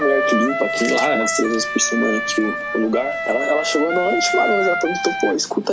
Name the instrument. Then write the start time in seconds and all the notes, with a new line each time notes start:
trumpet
0.00 D5
0.48 E5
1.43 D5
2.92 E5
3.89 F5
4.84 G5